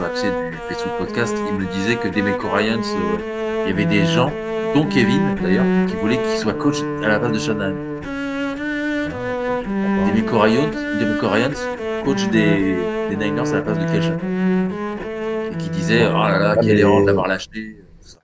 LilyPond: \new Staff \with { instrumentName = "cello" } { \time 4/4 \tempo 4 = 112 b4 ais4 gis4 ais4 | b8 a8 gis4 a4 e4 | a4 g4 fis4 a4 | d2. cis'4 |
d'4 b4 g4 a4 | d'4 cis'8 b8 a8 g8 e8 a8~ | a8 d4 e4 fis4 gis8 | a4 e2. | }